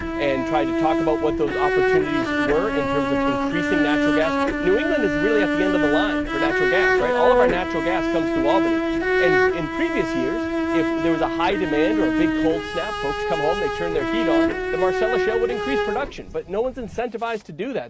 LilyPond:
\new Staff \with { instrumentName = "cello" } { \time 4/4 \tempo 4 = 120 e'2. fis'4 | e'8 d'8 cis'2 d'4~ | d'8 cis'8 d'2.~ | d'8 e'8 fis'4 b4 e'4~ |
e'2 fis'4 e'4~ | e'2. dis'4~ | dis'4 gis'2. | e'4 fis'2 gis'4 | }